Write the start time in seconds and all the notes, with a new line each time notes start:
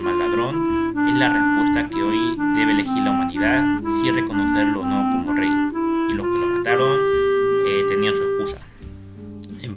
0.00 F4
0.48 E4
0.93 D4
1.89 E4
2.35 D4
2.83 C4
3.32 D4
3.81 E4
4.29 D4
4.78 C4
5.23 D4
5.71 E4
6.19 F4
6.66 G4